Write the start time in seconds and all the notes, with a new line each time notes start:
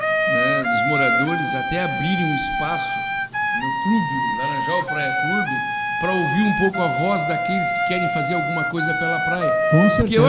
0.00 D#5
0.63 F5
1.26 G5
3.32 G#5
3.61 A#5
4.87 F#5
5.45 G#5
6.72 F5
8.76 F#5
9.39 D#5